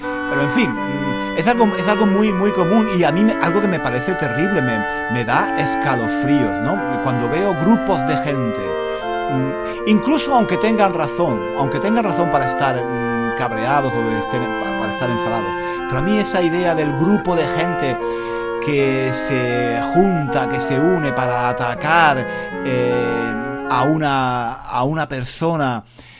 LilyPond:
<<
  \new Staff \with { instrumentName = "flute" } { \time 4/4 \tempo 4 = 80 b'2 cis''4 d''4 | e''4 fis''2 g''4 | f''2 e''8 f''8 dis''4 | f''8 dis''8 d''2 c''4 |
f''4 g''2. | a''4 g''2 f''4 | cis''4 dis''4 f''4 fis''8 e''8 | dis''4 cis''8 b'8 a'4 gis'4 | }
  \new Staff \with { instrumentName = "oboe" } { \time 4/4 fis'4 b'4 ais'4 b'4 | a'1~ | a'4 g'2 c''4~ | c''4 ais'2 c''8 ais'8 |
a'4 d''4 c''2~ | c''2~ c''8 ais'8 a'4 | ais'4 gis'2 fis'4~ | fis'4 gis'4. fis'4 f'8 | }
  \new Staff \with { instrumentName = "clarinet" } { \time 4/4 d'2 fis'2 | e'4 d'2 e'4 | d'2 c'4 g'4 | f'1~ |
f'2 e'8 d'8 e'4 | f'2 e'4 f'4~ | f'4 dis'4 cis'2 | b4 gis4 cis'2 | }
  \new Staff \with { instrumentName = "bassoon" } { \time 4/4 b4 g4 fis4 b4 | cis'4 d'2 cis'4 | d'4 b4 c'4. ais8 | a4 ais2 a4 |
d'8 c'8 ais4 c'8 ais8 a8 g8 | f4 c'4 c4 f4 | ais4 c'4 cis'4 ais4 | b4 f4 fis4 cis4 | }
>>